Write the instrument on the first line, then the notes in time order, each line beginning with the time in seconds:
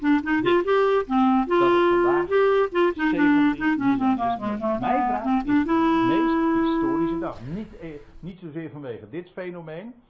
clarinet
0.00 D4
0.23 D#4
0.42 F4
0.64 G4
1.06 C4
1.47 F4
2.27 G4
2.71 F4
2.96 D#4
3.14 D4
3.57 D#4
3.76 C#4
3.97 C4
4.16 A#3
4.37 G#3
4.59 A3
4.79 B3
5.21 C4
5.44 D4
5.65 E4